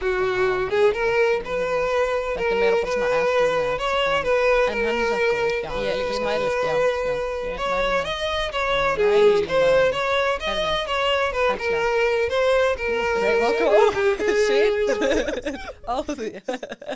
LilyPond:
\new Staff \with { instrumentName = "violin" } { \time 4/4 \tempo 4 = 127 fis'4. gis'8 ais'4 b'4~ | b'4 ais'4 b'2 | cis''4 b'4 ais'2 | b'1 |
cis''4 dis''4 cis''4 gis'4 | c''4 cis''4 dis''4 cis''4 | b'8 ais'4. c''4 ais'4~ | ais'4 gis'8 g'8 gis'2 | }